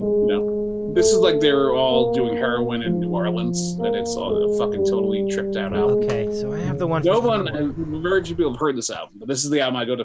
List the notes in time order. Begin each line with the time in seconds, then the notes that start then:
0.00 G#3
0.94 A3
1.89 A#3
2.84 F3
3.79 A#3
4.27 G#3
4.75 G3
5.72 G#3
6.63 C#3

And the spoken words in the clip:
you know, this is like they're all doing heroin in New Orleans, and it's all a fucking totally tripped out album. Okay, so I have the one. No one, before. very few people have heard this album, but this is the album I go to